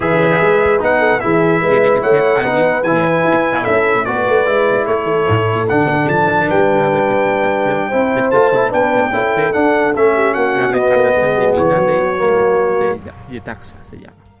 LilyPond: <<
  \new Staff \with { instrumentName = "trumpet" } { \time 4/4 \tempo 4 = 148 e''2 fis''4 e''4~ | e''4 fis''2 gis''4~ | gis''4 e''4 d''2 | cis''2 fis''4 a''4 |
g''1~ | g''8 a''4 g''2 fis''8~ | fis''8 e''4 fis''4 dis''4.~ | dis''8 cis''2.~ cis''8 | }
  \new Staff \with { instrumentName = "horn" } { \time 4/4 b'2~ b'8 a'8 gis'4 | b'4 cis''4 b'2~ | b'4 a'4 b'2 | a'1 |
b'2.~ b'8 c''8~ | c''4. b'4 a'4.~ | a'4 g'8 fis'2 gis'8~ | gis'4 fis'2. | }
  \new Staff \with { instrumentName = "trombone" } { \time 4/4 gis'2 dis'4 e'4~ | e'2 dis'4 e'4~ | e'2 fis'4 e'4~ | e'2 d'2~ |
d'2.~ d'8 e'8~ | e'8 f'8 e'8 d'4 e'4 d'8~ | d'8 cis'2 b4.~ | b2 ais2 | }
  \new Staff \with { instrumentName = "tuba" } { \time 4/4 e4 gis4 b4 e4 | gis4 a4 b4 e4 | e'4 cis'4 b8 a8 gis4 | a4 a,4 d4 f4 |
g2.~ g8 c'8~ | c'8 a4 b4 cis'4 d'8~ | d'8 a4 ais4 b8 ais8 gis8 | fis8 e8 fis2. | }
>>